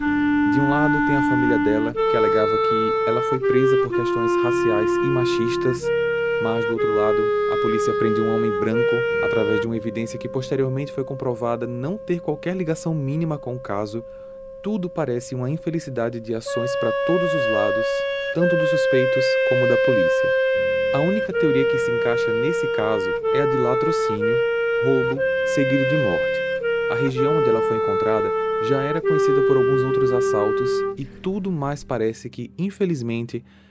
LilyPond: \new Staff \with { instrumentName = "clarinet" } { \time 4/4 \tempo 4 = 62 d'2 a'4. g'8 | f'2 ais'4 gis'4~ | gis'4 ais'4 c''2~ | c''1~ |
c''4 cis''2 c''4~ | c''2 ais'2 | a'4 ais'4 c''4. ais'8 | a'2 g'2 | }